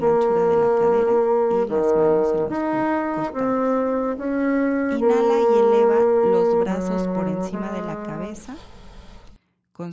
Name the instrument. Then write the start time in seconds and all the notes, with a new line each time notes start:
bassoon
0.00 A#3
1.69 D#3
2.49 D#4
3.33 C4
4.17 C#4
5.00 A#3
6.66 F#3
7.52 G#3